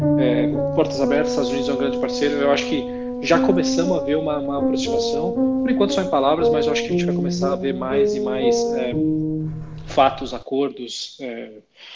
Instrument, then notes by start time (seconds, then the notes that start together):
tuba
0.00 D4
0.53 C#4
1.02 B3
3.32 C4
3.81 C#4
4.59 C4
4.86 A#3
5.35 C4
5.86 C#4
6.39 A#3
6.88 F3
7.39 F#3
7.89 G#3
8.40 A#3
8.91 D#3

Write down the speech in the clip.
é, portas abertas, Estados Unidos é um grande parceiro, eu acho que já começamos a ver uma, uma aproximação por enquanto só em palavras, mas eu acho que a gente vai começar a ver mais e mais é, fatos, acordos é,